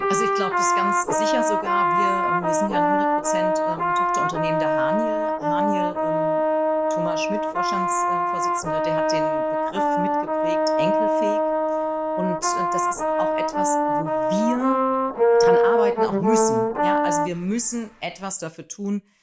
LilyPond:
\new Staff \with { instrumentName = "trombone" } { \time 4/4 \tempo 4 = 111 g'4 f'4 dis'4 f'4~ | f'8 dis'8 d'4 dis'4 f'4 | dis'2 d'4 dis'4~ | dis'2 f'2 |
dis'2 d'4 dis'4~ | dis'2. f'4 | dis'4 d'4 dis'4 c'4 | ais4. a16 g16 a4 d'4 | }